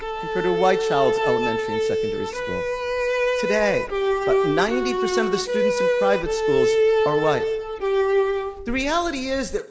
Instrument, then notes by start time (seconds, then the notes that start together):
violin
0.00 A4
2.33 B4
3.89 G4
4.69 F#4
5.46 B4
6.23 A4
7.79 G4